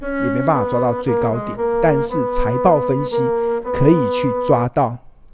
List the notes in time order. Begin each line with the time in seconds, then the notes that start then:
0.01 C#4
0.51 B3
1.06 A#3
1.30 G#3
1.57 A#3
2.09 B3
3.10 A#3
3.63 B3